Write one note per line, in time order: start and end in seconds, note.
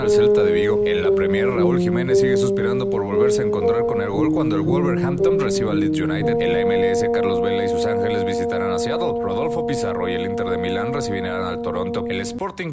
0.00 1.02 G#3
1.02 1.54 G3
1.55 2.06 F3
2.06 3.10 G3
3.10 3.61 G#3
3.61 4.12 A#3
4.13 4.65 D#3
4.66 5.17 F3
5.18 5.68 G3
5.68 6.19 D#3
6.21 12.39 A#3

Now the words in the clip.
al Celta de Vigo. En la Premier, Raúl Jiménez sigue suspirando por volverse a encontrar con el gol cuando el Wolverhampton reciba al Leeds United. En la MLS, Carlos Vela y sus Ángeles visitarán a Seattle. Rodolfo Pizarro y el Inter de Milán recibirán al Toronto. El Sporting